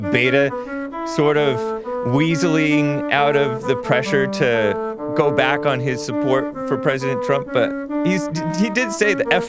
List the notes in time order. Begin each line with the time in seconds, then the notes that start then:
0.01 D4
0.22 C#4
0.48 B3
0.65 C#4
0.91 E4
1.35 A3
1.83 B3
2.28 C#4
2.68 D4
3.15 A3
3.61 B3
3.82 A3
4.04 G3
4.51 A3
4.96 D3
6.08 D4
6.53 C4
6.98 B3
7.45 C#4
7.88 D4
8.34 D#4
8.78 E4
9.00 C#4
9.24 A#3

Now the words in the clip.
beta sort of weaseling out of the pressure to go back on his support for President Trump. But he's, he did say the F